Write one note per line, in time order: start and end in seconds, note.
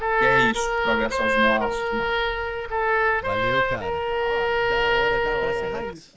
0.00 0.54 A4
0.54 1.08 A#4
1.10 1.60 C5
1.60 2.68 A#4
2.70 3.23 A4
3.23 3.77 C5
3.80 5.93 A#4